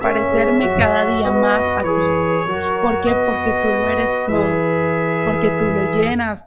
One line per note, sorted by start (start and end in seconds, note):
0.00 0.29 A#3
0.00 0.62 C#4
0.00 1.23 C#5
0.00 1.22 E5
0.29 0.60 G#3
0.62 1.23 F#3
0.62 1.84 F#4
1.23 1.82 B3
1.23 2.45 B4
1.23 1.83 D#5
1.82 2.44 E3
1.82 2.47 G#4
1.82 3.06 C#5
2.46 3.07 F#3
2.46 4.31 F#4
2.46 3.07 A#4
3.06 4.28 B3
3.06 6.13 B4
3.06 4.27 D#5
4.27 6.12 E3
4.27 6.11 E5
4.34 6.13 G#4